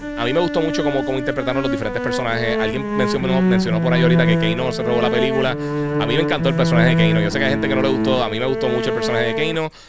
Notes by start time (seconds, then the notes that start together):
0.00 D4
1.36 C#4
1.82 B3
2.31 A3
2.74 G#3
3.19 F#3
3.66 E3
4.57 A3
5.46 D3
6.38 E3
7.31 A2
8.17 A3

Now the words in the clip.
a mí me gustó mucho cómo, cómo, interpretaron los diferentes personajes. Alguien mencionó, mencionó por ahí ahorita que Keino se robó la película. A mí me encantó el personaje de Keino. Yo sé que hay gente que no le gustó. A mí me gustó mucho el personaje de Keino.